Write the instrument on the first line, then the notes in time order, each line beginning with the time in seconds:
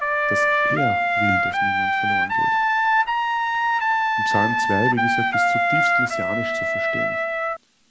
trumpet
0.00 D5
0.76 F5
1.52 G5
2.29 A5
3.06 A#5
3.80 A5
4.96 G5
5.32 F5
6.09 E5